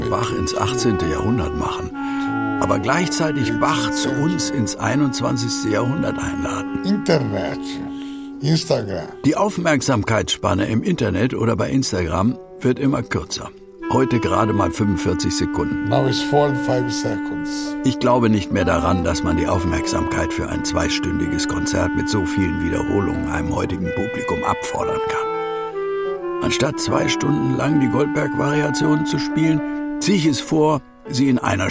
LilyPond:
\new Staff \with { instrumentName = "clarinet" } { \time 4/4 \tempo 4 = 63 fis'2 cis'4 d'4~ | d'4 cis'2.~ | cis'4 fis'2.~ | fis'2~ fis'8 e'4 d'8~ |
d'2.~ d'8 c'8 | d'8 e'4 d'2~ d'8~ | d'4 b'4 a'4 g'8 f'8 | e'4 d'2. | }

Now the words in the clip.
Bach ins 18. Jahrhundert machen, aber gleichzeitig Bach zu uns ins 21. Jahrhundert einladen. Internet, Instagram. Die Aufmerksamkeitsspanne im Internet oder bei Instagram wird immer kürzer. Heute gerade mal 45 Sekunden. Now it's 45 seconds. Ich glaube nicht mehr daran, dass man die Aufmerksamkeit für ein zweistündiges Konzert mit so vielen Wiederholungen einem heutigen Publikum abfordern kann. Anstatt zwei Stunden lang die Goldberg-Variationen zu spielen, ziehe ich es vor, sie in einer